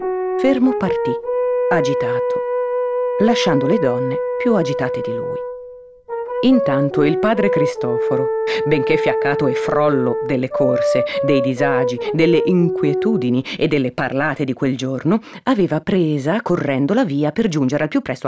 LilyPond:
\new Staff \with { instrumentName = "horn" } { \time 4/4 \tempo 4 = 143 fis'4. gis'8 ais'4 b'4~ | b'1~ | b'1~ | b'2~ b'8 ais'8 b'8 cis''8~ |
cis''8 fis'4 b'4 a'4.~ | a'1~ | a'4 d''4. cis''4 b'8~ | b'8 ais'16 gis'16 ais'4 fis'2 | }